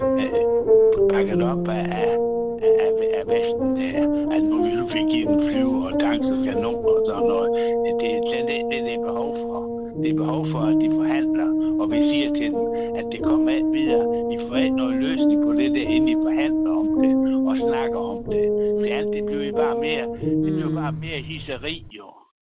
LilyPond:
\new Staff \with { instrumentName = "tuba" } { \time 4/4 \tempo 4 = 92 c'8 ais8 a8 g8 f4 ais4 | a4 ais8 c'8 d'8 dis'8 f'8 dis'8 | d'8 c'8 d'8 c'8 ais8 a8 ais4~ | ais2.~ ais16 dis8.~ |
dis16 dis'2 d'4 ais8.~ | ais16 dis'4 ais4 c'4 d'8.~ | d'16 dis'4.~ dis'16 c'4 ais4 | gis2 ais4 dis4 | }